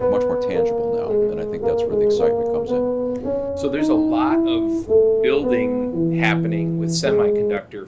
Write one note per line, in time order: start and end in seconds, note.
0.00 0.53 B3
0.53 1.07 A#3
1.07 1.61 G#3
1.62 1.89 A#3
1.90 2.17 G#3
2.18 2.67 A#3
2.67 3.21 B3
3.24 3.78 C#4
3.78 4.29 D#4
4.29 4.83 E4
4.88 5.42 A3
5.43 5.93 B3
5.93 7.01 E3
7.04 7.57 G#3